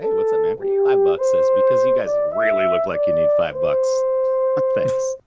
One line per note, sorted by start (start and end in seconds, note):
0.00 0.58 A4
0.60 1.17 G4
1.17 2.03 C5
2.05 2.32 D5
2.32 2.90 E5
2.91 3.49 D5
3.51 5.20 C5